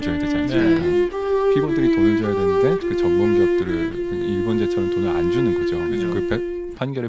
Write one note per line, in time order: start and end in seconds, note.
0.00 0.53 D4
0.53 0.81 E4
0.81 1.09 F4
1.11 1.67 G4
1.67 2.23 E4
2.23 2.79 G4
2.81 3.66 F4
3.67 3.92 E4
3.92 6.75 F4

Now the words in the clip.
줘야 되지 않습니까? 네. 피고들이 돈을 줘야 되는데 그 전문 기업들을 일본 제철은 돈을 안 주는 거죠. 그죠. 그 배- 판결에